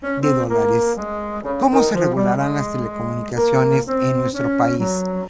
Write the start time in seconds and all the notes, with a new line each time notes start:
0.02 C#4
0.22 C4
0.49 A#3
0.96 G#3
1.43 C#3
1.71 D#3
1.93 F3
2.15 G3
2.37 G#3
3.35 A#3
3.86 C4
4.32 C#4
4.78 F#3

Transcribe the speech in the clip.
de dólares. ¿Cómo se regularán las telecomunicaciones en nuestro país?